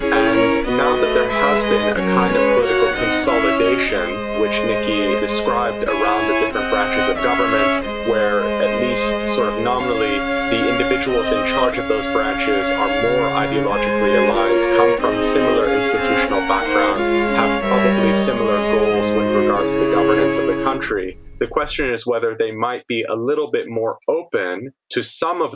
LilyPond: <<
  \new Staff \with { instrumentName = "violin" } { \time 4/4 \tempo 4 = 92 cis''4 dis''4 e''8 dis''8 cis''4 | fis''4 e''8 dis''2~ dis''8~ | dis''4 gis''4 fis''4 e''4 | dis''2. f''4~ |
f''4 dis''4 f''2~ | f''4 gis''4 cis''4 dis''4 | f''4 fis''4 f''4 e''8 dis''8~ | dis''2 cis''2 | }
  \new Staff \with { instrumentName = "violin" } { \time 4/4 gis'8 ais'8 b'2 ais'8 b'8 | cis''8 dis''8 cis''4 c''2~ | c''4 cis''4 dis''4 cis''4 | c''2. cis''4~ |
cis''4 dis''4 cis''2~ | cis''4 c''4 ais'4 gis'4~ | gis'4 ais'8 c''8 cis''2~ | cis''4 c''4 gis'2 | }
  \new Staff \with { instrumentName = "viola" } { \time 4/4 e'4 fis'4 gis'4 cis'4 | fis'8 dis'8 e'8 fis'8 gis'2~ | gis'1~ | gis'1~ |
gis'1~ | gis'4. fis'8 f'4 dis'4 | cis'4. dis'8 f'8 cis'8 ais'4 | gis'4. fis'8 e'2 | }
  \new Staff \with { instrumentName = "cello" } { \time 4/4 cis'4 b8 a8 gis4 fis8 gis8 | ais8 c'8 cis'4 gis2~ | gis4 e'4 c'4 cis'4 | gis2. cis'4~ |
cis'4 c'4 cis'2 | cis4 gis4 ais4 c'4 | cis'8 c'8 ais4 gis4 g4 | gis4 gis,4 cis2 | }
>>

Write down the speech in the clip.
And now that there has been a kind of political consolidation, which Nikki described around the different branches of government, where at least sort of nominally the individuals in charge of those branches are more ideologically aligned, come from similar institutional backgrounds, have probably similar goals with regards to the governance of the country. The question is whether they might be a little bit more open to some of